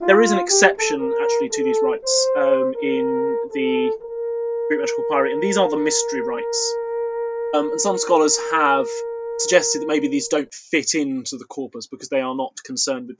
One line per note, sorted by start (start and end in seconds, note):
0.00 0.49 F4
0.49 0.74 G4
0.78 0.99 A4
0.99 1.49 A#4
1.50 2.00 A4
2.02 2.74 C5
2.74 3.49 A#4
3.50 4.00 A4
4.00 10.50 A#4